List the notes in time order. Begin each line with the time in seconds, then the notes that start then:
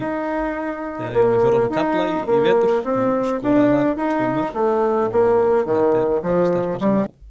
0.00 D#4
1.13 A#3
1.69 D#4
2.26 A#3
2.84 C4
3.42 D4
3.96 D#4
4.53 A3
5.11 A#3
5.65 D#3
6.22 F3
6.80 G3